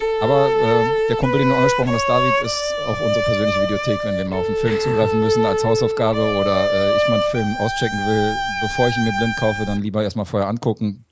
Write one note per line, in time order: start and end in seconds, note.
0.00 1.22 A4
1.22 1.83 B4
1.86 2.44 C#5
2.44 4.27 D5
4.32 6.13 A4
6.13 7.33 D5
7.33 9.78 G5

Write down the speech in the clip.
Aber äh, der Kumpel, den du angesprochen hast, David, ist auch unsere persönliche Videothek, wenn wir mal auf einen Film zugreifen müssen als Hausaufgabe oder äh, ich mal einen Film auschecken will, bevor ich ihn mir blind kaufe, dann lieber erstmal vorher angucken.